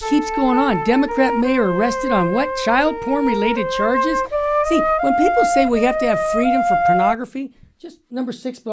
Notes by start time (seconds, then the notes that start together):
0.01 A4
1.07 A#4
1.43 C5
2.84 A#4
3.56 C5
4.31 D5
4.64 D#5
4.98 F5
5.72 D#5
6.43 F5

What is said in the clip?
Is, keeps going on. Democrat mayor arrested on what? Child porn related charges? See, when people say we have to have freedom for pornography, just number six, but